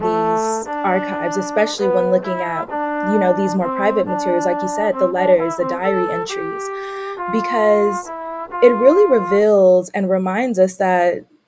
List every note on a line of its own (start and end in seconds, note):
0.00 0.65 A3
0.65 1.77 D4
1.78 2.23 B3
2.23 2.67 E4
2.69 3.59 D4
3.61 4.06 C4
4.06 4.92 D4
4.92 5.14 C4
5.14 5.36 D4
5.39 5.59 E4
5.59 5.81 C4
5.82 6.27 A4
6.28 7.17 G4
7.17 8.05 F4
8.05 8.50 E4
8.51 9.40 F4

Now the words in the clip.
these archives, especially when looking at, you know, these more private materials, like you said, the letters, the diary entries, because it really reveals and reminds us that